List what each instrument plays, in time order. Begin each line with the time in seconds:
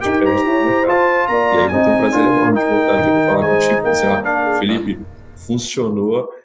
0.00 tuba D#4, trombone G4, horn A#4, trumpet G5
0.24 horn C5, trumpet A#5
0.45 tuba E4, horn C#5
0.65 horn C5
0.85 trombone F4, tuba F4, trumpet A5
1.27 tuba A#3, horn D5, trumpet A#5
1.68 tuba C4, trombone D#4, horn D#5, trumpet G#5
2.12 tuba D4, trombone F4, horn A#4
2.54 trombone D#4, tuba D#4, trumpet G5
2.98 tuba D#3
3.40 tuba G#3, horn C5, trumpet G#5
3.83 tuba A#3, horn A#4, trumpet G5
4.24 trombone D4, trumpet F5
4.43 horn G#4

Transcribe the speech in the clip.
de crédito para o mercado. E aí eu vou ter um prazer enorme de voltar aqui para falar contigo, para dizer, ó, Felipe, funcionou